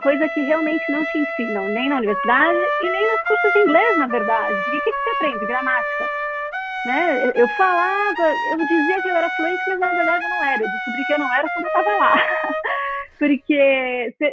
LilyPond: \new Staff \with { instrumentName = "trumpet" } { \time 4/4 \tempo 4 = 147 e''1~ | e''4 cis''4 d''4 e''4 | f''4 e''4 d''2 | cis''4 d''2. |
fis''2 gis''2 | ais''4 gis''4 fis''2 | f''4 gis''4 fis''2 | f''8 dis''2~ dis''8 cis''4 | }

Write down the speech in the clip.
coisa que realmente não te ensinam, nem na universidade e nem nos cursos de inglês, na verdade. Porque o que, que você aprende? Gramática. Né? Eu falava, eu dizia que eu era fluente, mas na verdade eu não era. Eu descobri que eu não era quando eu estava lá. Porque